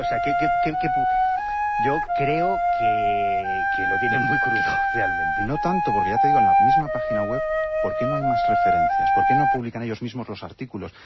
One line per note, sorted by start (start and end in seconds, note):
0.00 0.68 F5
0.70 1.36 F#5
1.36 2.05 G#5
2.07 3.43 F5
3.43 5.47 G5
5.51 6.15 G#5
6.15 6.83 G5
6.84 8.20 D#5
8.20 8.89 F5
8.89 9.57 G5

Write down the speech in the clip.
O sea, ¿qué, qué, qué- qué Yo creo que, que lo tienen muy crudo, realmente. No tanto, porque ya te digo, en la misma página web, ¿por qué no hay más referencias? ¿Por qué no publican ellos mismos los artículos?